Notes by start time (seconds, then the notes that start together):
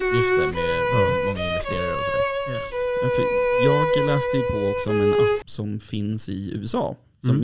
0.00 F#4
0.53 B4
1.36 D#5
1.63 C#5
2.71 B4
4.86 G#4